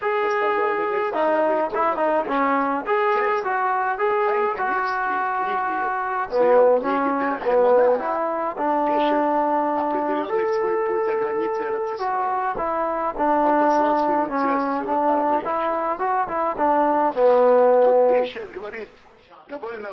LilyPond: \new Staff \with { instrumentName = "trombone" } { \time 4/4 \tempo 4 = 105 gis'2 dis'4 e'8 dis'8 | cis'4 gis'4 fis'4 gis'4 | fis'2. b4 | cis'4 b4 e'4 d'4~ |
d'2 a'2~ | a'4 fis'4 e'4 d'4~ | d'4 cis'4 d'4 e'4 | fis'8 e'8 d'4 b2 | }